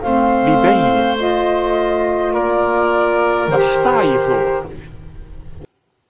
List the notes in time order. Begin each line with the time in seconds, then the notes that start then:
0.00 A3 C4 C5 F5
1.17 F4 D#5
2.33 A#3 A#4 D5
3.47 D#3 G4 C5